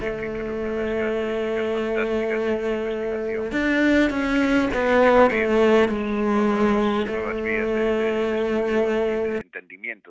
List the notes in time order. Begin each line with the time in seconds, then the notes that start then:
0.00 A3
3.51 D4
4.10 C#4
4.73 B3
5.30 A3
5.88 G#3
7.07 A3